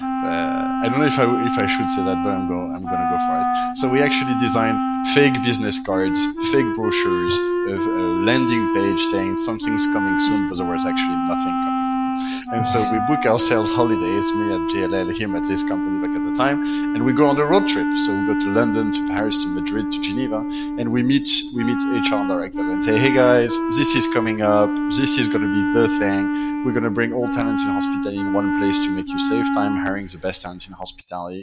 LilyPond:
\new Staff \with { instrumentName = "clarinet" } { \time 4/4 \tempo 4 = 64 c'2. b4 | c'2~ c'16 d'8 e'8 f'8.~ | f'16 e'2 d'4 c'8.~ | c'4~ c'16 b4 e'4.~ e'16~ |
e'16 d'2.~ d'8.~ | d'2. cis'4 | d'4 e'4 d'2~ | d'4 cis'4 d'4 cis'4 | }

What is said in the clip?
uh, I don't know if I if I should say that, but I'm going I'm going to go for it. So we actually design fake business cards, fake brochures, a, a landing page saying something's coming soon, but there was actually nothing coming soon. And so we book ourselves holidays, me at JLL, him at his company back at the time, and we go on a road trip. So we go to London, to Paris, to Madrid, to Geneva, and we meet we meet HR director and say, hey guys, this is coming up. This is going to be the thing. We're going to bring all talents in hospitality in one place to make you save time hiring the best hands in hospitality.